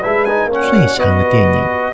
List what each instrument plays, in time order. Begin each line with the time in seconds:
0.00 tuba G#3, trombone E4, horn B4, trumpet E5
0.25 trombone D#4, trumpet G#5
0.45 tuba A#3, horn C#5
0.51 trombone C#4, trumpet F#5
0.96 tuba B3, trombone F#4, horn B4, trumpet D#5